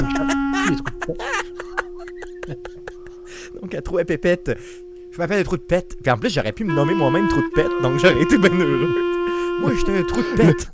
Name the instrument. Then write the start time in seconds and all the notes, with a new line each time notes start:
clarinet
0.01 C#4
0.84 F4
6.66 E4
7.50 F4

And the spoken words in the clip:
dans le chat. Les trous de pète. Donc, à trou à pépette. Je m'appelle le trou de pète. Puis en plus, j'aurais pu me nommer moi-même trou de pète, donc j'aurais été bien heureux. Moi, j'étais un trou de pète.